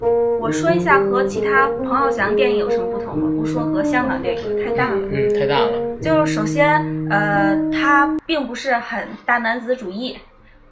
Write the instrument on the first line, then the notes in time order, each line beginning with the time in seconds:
tuba
0.01 A#3
0.43 D#3
0.65 F3
0.88 G3
1.34 G#3
1.56 A#3
1.77 C4
1.99 A#3
2.24 G#3
2.66 A#3
3.12 D#3
3.56 D#4
3.78 D4
4.00 C4
4.23 A#3
4.43 G#3
4.66 A#3
4.88 G3
5.11 G#3
5.54 A#3
6.01 D#3
7.33 D#4